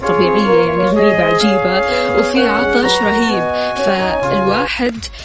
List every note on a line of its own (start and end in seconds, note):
0.00 0.23 C#4
0.00 0.95 F4
0.00 0.45 G#4
0.00 0.95 C#5
0.23 0.46 C4
0.45 0.94 A#3
0.45 0.68 A#4
0.74 1.17 C#5
0.94 1.40 G#3
0.94 2.35 G#4
0.94 1.39 D#5
1.17 1.40 C5
1.39 1.87 C#4
1.39 2.82 C#5
1.39 2.33 F5
1.88 2.34 B3
2.34 2.57 A#3
2.34 2.81 C#4
2.34 2.82 F#5
2.59 2.82 G#3
2.81 3.26 F#3
2.81 3.98 F#4
2.81 3.03 B4
2.81 3.28 A#5
3.03 3.26 A#4
3.26 3.73 B3
3.26 3.76 D#5
3.26 4.67 G#5
3.76 4.21 C#4
3.76 4.45 C#5
3.99 4.22 D#4
4.21 4.67 C#3
4.21 4.67 F4
4.45 4.67 B4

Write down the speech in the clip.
طبيعية يعني غريبة عجيبة وفي عطش رهيب. فالواحد